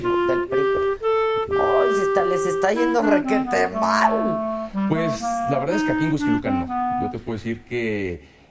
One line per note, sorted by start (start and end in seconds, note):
0.00 0.48 F4
0.48 0.97 G4
1.00 1.48 A4
1.48 2.71 G4
2.72 2.96 E4
2.99 3.22 D4
3.22 3.44 C4
3.44 3.68 B3
3.72 4.70 A3
4.71 4.92 G3
4.92 5.17 A3
5.19 5.66 A#3
5.66 6.16 D#4
6.16 6.40 D4
6.41 6.65 C4
6.65 7.14 B3